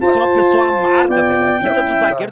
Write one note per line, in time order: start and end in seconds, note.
0.00 1.08 F4
0.00 1.60 F4
0.00 1.06 C5
0.00 1.07 A5
1.06 1.59 B3
1.06 1.60 D5
1.06 2.14 G5
1.59 2.13 C#4
1.59 2.14 E4
1.59 2.14 E5